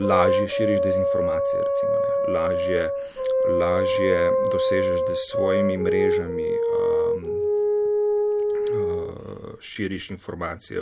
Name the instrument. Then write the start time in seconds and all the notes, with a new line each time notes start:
horn
0.00 C5
0.49 C#5
3.15 C5
5.30 C#5
5.76 G#4
6.26 A#4
7.22 G#4